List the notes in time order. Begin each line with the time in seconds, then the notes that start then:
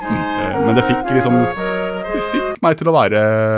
0.00 G#3 D#4 C5 G#5
0.51 A#3 C#4 A#4 F#5
0.76 C4 D#4
1.02 C#4 F4 G#4 F5
1.27 F3 G#4 C#5
1.55 F#3 A#4 D#5
1.93 A#4
2.03 G#3 G#4 C5
2.33 F#4